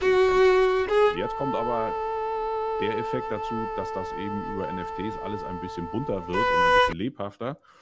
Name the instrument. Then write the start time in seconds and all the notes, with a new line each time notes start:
violin
0.01 F#4
0.88 G#4
1.16 A4
6.33 B4